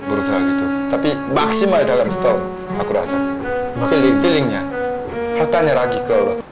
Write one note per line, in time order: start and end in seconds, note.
0.00 1.35 C#4
1.40 1.71 A3
1.71 2.05 G#3
2.07 2.73 F#3
2.73 3.05 G#3
3.05 3.38 C#4
3.43 3.75 B3
3.75 4.71 C#4
4.71 5.04 B3
5.12 5.78 A#3
5.78 6.08 B3
6.08 6.41 A#3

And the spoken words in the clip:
berusaha gitu. Tapi maksimal dalam setahun aku rasa. Maksimal. Feeling, feelingnya. Harus tanya lagi ke Allah.